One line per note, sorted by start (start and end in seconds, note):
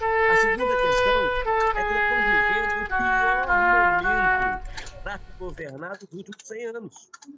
0.00 0.58 A4
0.58 1.45 B4
1.45 1.74 A4
1.74 2.89 G#4
2.90 3.46 F#4
3.46 4.02 F4
4.02 4.59 F#4